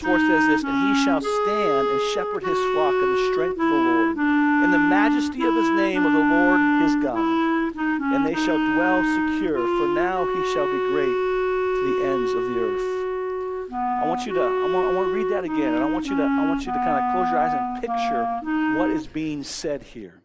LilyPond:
\new Staff \with { instrumentName = "clarinet" } { \time 4/4 \tempo 4 = 101 dis'4 cis'4 gis'2 | fis'2 e'4 d'4~ | d'4 e'4 d'2 | e'4 dis'8 cis'8 dis'2 |
f'4 fis'2.~ | fis'2. b4 | fis'2 dis'4 cis'4 | b2 ais4 dis'4 | }